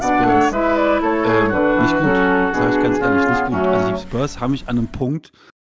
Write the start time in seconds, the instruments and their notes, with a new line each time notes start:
0.00 bassoon B2, clarinet D4, oboe D5, flute F#5
0.22 bassoon A3
0.28 oboe C#5
0.50 bassoon G#3, clarinet E4, oboe B4, flute E5
0.76 flute D5
1.01 bassoon A3, oboe A4, flute C#5
1.27 oboe G#4
1.49 bassoon D3, clarinet D4, oboe F#4, flute B4
1.75 bassoon E3
2.02 bassoon F#3, clarinet C#4, flute A4
2.51 bassoon B2, clarinet D4, flute G#4
2.99 bassoon C#3, clarinet C#4, oboe F4
3.26 clarinet B3
3.48 bassoon F#3, clarinet A3, oboe C#4, flute F#4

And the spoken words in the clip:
Spurs? Ähm, nicht gut. Sage ich ganz ehrlich, nicht gut. Also, die Spurs haben mich an einem Punkt,